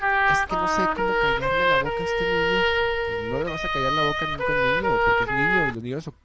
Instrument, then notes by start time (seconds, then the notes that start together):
oboe
0.00 G4
0.49 D#4
0.96 A#4
1.41 C5
1.84 A#4
3.46 D#5
4.39 B4
4.82 A#4
5.26 G#4